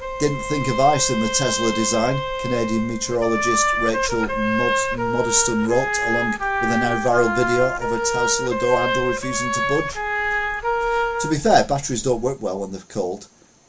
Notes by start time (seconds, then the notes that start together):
0.00 C5
3.21 D5
3.92 C5
4.08 A#4
4.28 C5
4.97 A#4
5.69 G#4
6.39 G4
7.11 F4
7.80 A#4
8.50 C5
9.21 C#5
9.95 G#4
10.63 A#4